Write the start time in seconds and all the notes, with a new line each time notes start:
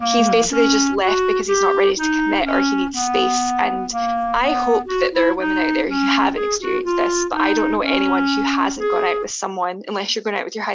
0.00 A#3
0.50 C#4
0.99 F#4
1.45 G4
1.96 D#4
2.42 C#4
2.93 B3
3.90 A#3
4.40 B3
4.85 F#4
5.12 E4
5.37 D#4
5.86 C#4
6.33 G#4
6.60 F#4
6.82 F4
7.31 D#4
7.80 C#4
8.76 G#4